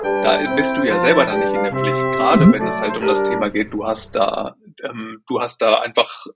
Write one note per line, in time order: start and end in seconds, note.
0.00 0.46 G3
0.00 0.44 D4
0.00 0.43 B4
0.00 0.88 G5
0.44 0.87 C4
0.44 0.87 E4
0.44 1.30 C5
0.87 1.30 F3
0.87 1.10 F4
0.87 1.29 A5
1.11 1.28 E4
1.28 1.70 G3
1.28 1.71 D4
1.28 1.72 B4
1.28 1.50 G5
1.54 1.73 F5
1.70 2.13 C3
1.70 2.56 C4
1.70 2.57 G4
1.70 2.58 E5
2.16 2.59 C4
2.56 3.01 F#3
2.56 2.99 A3
2.56 3.00 A4
2.56 2.88 D5
2.88 2.99 C5
3.00 3.43 G3
3.00 3.47 D4
3.00 3.43 G4
3.00 3.44 A#4